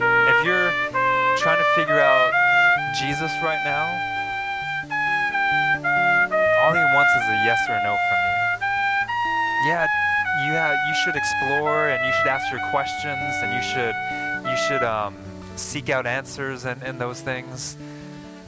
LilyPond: \new Staff \with { instrumentName = "trumpet" } { \time 4/4 \tempo 4 = 129 ais'4 d''4 c''4 d''4 | dis''4 f''4 g''2~ | g''2~ g''8 gis''4 g''8~ | g''8 f''4 dis''4 f''4 g''8~ |
g''8 f''2 g''4 ais''8~ | ais''4 gis''4 fis''2 | gis''4 e''4. fis''16 g''16 fis''4~ | fis''2. e''4 | }